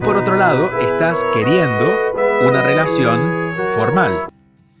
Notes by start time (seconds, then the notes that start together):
0.00 B2 D#4 F#4 B4
0.70 B3 E4 G#4
1.08 A#4 C#5
1.40 F#4 B4 D#5
1.77 A3
2.14 G#3 B3 E5
2.51 F#3 D#5
2.82 E3 G#4 C#5
3.55 F#3 F#4 A#4
3.93 E4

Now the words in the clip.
por otro lado, estás queriendo una relación formal.